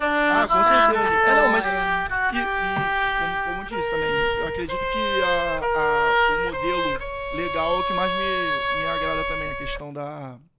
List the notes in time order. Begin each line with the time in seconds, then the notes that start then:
0.00 D4
0.48 E4
0.94 A4
1.63 G4
2.09 F#4
2.32 G4
3.70 A#4
4.68 C5
5.61 A#4
6.52 C5
6.99 C#5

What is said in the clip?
Ah, com certeza. É, não, mas-. E, e como, como disse também, eu acredito que a, a- o modelo legal é o que mais me, me agrada também, a questão da